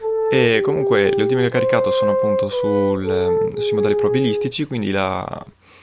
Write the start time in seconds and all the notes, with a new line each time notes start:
0.00 A4
0.53 G4
1.51 C5
2.50 B4
3.03 A4
3.53 G#4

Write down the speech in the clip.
E comunque le ultime che ho caricato sono appunto sul, sui modelli probabilistici, quindi la,